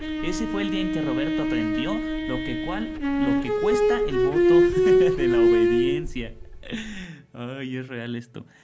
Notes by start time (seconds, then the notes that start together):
0.00 D#4
3.00 C#4
3.44 G#4
4.10 F#4
4.33 F4
4.72 F#4
5.18 F4